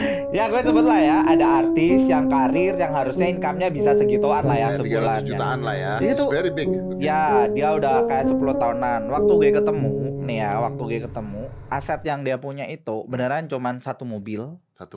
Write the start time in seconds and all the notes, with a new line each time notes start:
0.00 C#4
0.64 D#4
1.24 E4
1.89 C4
2.51 C#4
3.15 F#3
3.76 G#3
4.43 C#3
5.99 C#4
6.64 F#3
7.27 G#3
7.89 A#3
8.22 C4
8.50 C#4
9.16 G#3
9.77 C#3